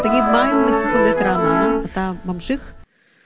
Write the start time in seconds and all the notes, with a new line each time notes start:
0.00 G#3 B3 E4 E5
0.25 D5
0.45 A3 C#4 C#5
0.70 A4
0.81 D4
0.88 E3 E4 B4
1.15 B3 G#4
1.32 A3 E4 A4
1.39 C#4